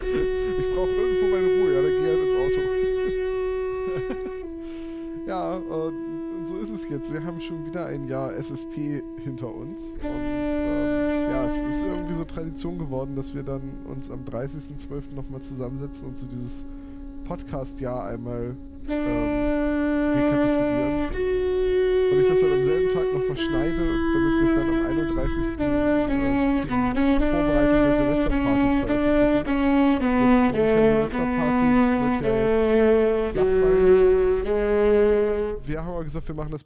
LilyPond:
\new Staff \with { instrumentName = "viola" } { \time 4/4 \tempo 4 = 54 fis'1 | e'1~ | e'4 d'2 cis'4~ | cis'1~ |
cis'4 d'2 fis'4~ | fis'4 e'2 d'8 cis'8 | b16 cis'16 d'4 cis'8 d'8 cis'8 b8 a8 | b4 a4 fis4 gis4 | }